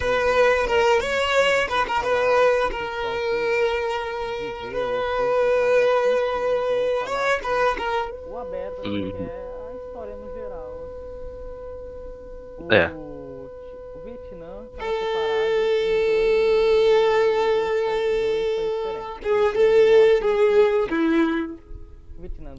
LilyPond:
\new Staff \with { instrumentName = "violin" } { \time 4/4 \tempo 4 = 89 b'4 ais'8 cis''4 b'16 ais'16 b'4 | ais'2. b'4~ | b'2~ b'8 cis''8 b'8 ais'8 | b'1~ |
b'1~ | b'2 a'2~ | a'1~ | a'8 gis'8 a'4 gis'4 e'4 | }